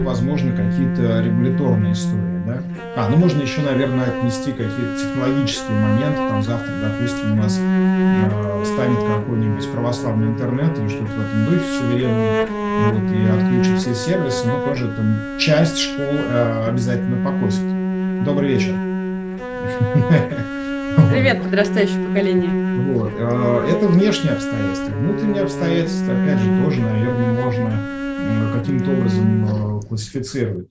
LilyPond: \new Staff \with { instrumentName = "cello" } { \time 4/4 \tempo 4 = 65 f2. ais8 c'8~ | c'4 cis'4 c'4 cis'4 | fis4 gis4 cis2 | cis'4 a8 gis8 fis4 b4 |
cis'2 fis2~ | fis4 b4 cis'4 fis4~ | fis4 gis4 cis'4 cis4 | fis4 b4 cis'4 fis4 | }